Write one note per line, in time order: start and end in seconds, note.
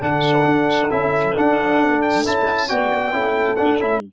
0.00 0.44 D3
0.00 0.89 D4
0.00 2.69 A4
0.00 0.90 F#5
0.44 0.89 D4
0.90 1.35 C#4
0.90 1.34 E4
0.90 1.35 E5
1.37 2.25 D4
1.37 2.01 F#5
2.01 2.24 G5
2.25 2.70 C#4
2.25 2.68 E4
2.25 2.68 A5
2.68 3.12 B3
2.68 3.12 F#4
2.68 3.13 D5
2.68 3.56 G5
3.12 3.57 C#4
3.12 3.56 E4
3.12 4.00 A4
3.56 3.79 D4
3.56 3.78 F#5
3.79 4.00 C#4
3.79 4.00 E4
3.79 4.00 E5